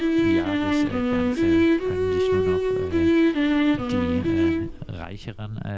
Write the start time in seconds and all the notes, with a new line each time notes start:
0.00 E4
0.44 D4
0.91 B3
1.36 E4
1.79 F#4
2.91 E4
3.34 D4
3.77 B3
4.24 E4